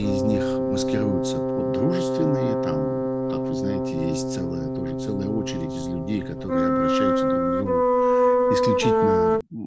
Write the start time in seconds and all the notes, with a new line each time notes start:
0.00 C3
6.47 C4
7.65 B3
8.80 A3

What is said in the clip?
из них маскируются под дружественные, там, как вы знаете, есть целая, тоже целая очередь из людей, которые обращаются друг к другу исключительно